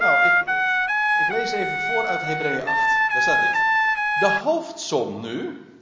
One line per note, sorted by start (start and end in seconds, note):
0.00 0.44 F5
0.46 0.87 F#5
0.87 1.30 G#5
1.30 2.62 F#5
2.66 3.09 A5
3.09 3.53 G#5
3.53 3.96 A5
3.96 4.40 G#5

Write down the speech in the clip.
Nou, ik, ik lees even voor uit Hebreeën 8. Daar staat dit. De hoofdsom nu